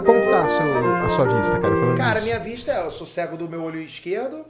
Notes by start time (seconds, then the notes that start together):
0.00 G3 A#3 G4 D#5
0.23 A3 C4
0.39 A#3 D4 F4 D5
0.64 A#4
0.73 D#4
0.82 F3 F4 C5
0.99 A4
1.05 D#4
1.21 G3 D4 A#4
1.42 F3
1.61 E3 G4 C5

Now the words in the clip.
Como que tá a, seu- a sua vista, cara? Falando Cara, nisso. minha vista é, eu sou cego do meu olho esquerdo.